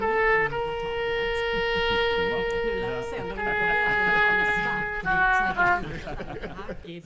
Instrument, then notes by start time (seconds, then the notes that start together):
oboe
0.00 A4
0.51 A#4
3.36 G#4
5.04 F#4
5.56 F4